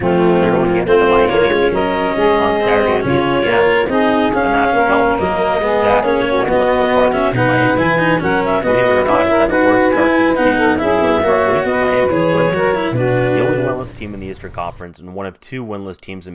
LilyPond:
<<
  \new Staff \with { instrumentName = "clarinet" } { \time 4/4 \tempo 4 = 139 f'2 c''4 cis''4 | dis''2. cis''4~ | cis''4 dis''4 f''2 | dis''2 cis''4 dis''4~ |
dis''8 e''8 fis''4 gis''4 fis''8 e''8 | dis''4 e''4 fis''4 gis''4 | fis''4 e''2 dis''4 | cis''2 b'2 | }
  \new Staff \with { instrumentName = "saxophone" } { \time 4/4 c'2 f'2 | ais'4 gis'4. fis'8 f'4 | ais'4 gis'2 ais'4~ | ais'4 gis'4. fis'4.~ |
fis'4 b'2 ais'4 | b'4. ais'8 b'2~ | b'8 a'8 gis'4 cis''4 b'4~ | b'4 ais'4 fis'2 | }
  \new Staff \with { instrumentName = "cello" } { \time 4/4 a4. ais8 c'4 ais8 cis'8~ | cis'2 c'4 cis'4 | f'4 dis'4 cis'2 | ais4 b4 cis'4 b4~ |
b8 cis'8 dis'4 e'8 dis'8 cis'4 | fis'4 e'4 fis'4 e'4 | dis'4 e'4 fis'2 | gis'4 fis'8 e'8 d'2 | }
  \new Staff \with { instrumentName = "tuba" } { \time 4/4 f2 a4 ais8 gis8 | fis4 gis2 cis4 | ais4 c'4 cis'4 ais4 | fis4 gis4 ais4 b4~ |
b4 b,4 e4 fis4 | b4 cis'4 dis'4 e'4 | b4 cis'8 b8 ais4 b4 | e4 fis4 b,2 | }
>>